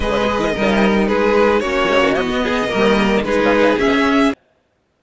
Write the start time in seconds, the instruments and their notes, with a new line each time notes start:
0.00 cello G#3, viola G#4, violin B4 D#5
0.54 cello G3, viola D#4, violin A#4
1.07 cello G#3, violin G#4 B4
1.59 cello A#3, viola C#4, violin F#4 C#5
2.15 viola B3, cello B3, violin D#5
2.43 violin G#4
2.68 cello G3, viola A#3, violin A#4
3.20 cello G#3, violin G#4 B4
3.27 viola D#4
3.78 cello C#4, viola C#4, violin E5